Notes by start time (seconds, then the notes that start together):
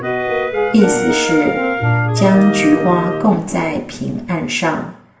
0.00 B3 F#4 B4 D#5
0.28 A#3
0.51 G#3 G#4 F5
0.76 A#3 D4 A#4 F#5
1.04 D#4
1.25 F5
1.53 C4
1.79 A#2 D4
2.05 G#4
2.16 D#5
2.25 D#3 A#3 G4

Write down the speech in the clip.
意思是将菊花供在平案上，